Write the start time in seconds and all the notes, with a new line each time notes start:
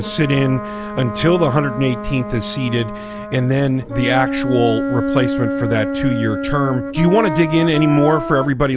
0.00 G#3
3.88 C#4
6.94 D#4
7.71 E4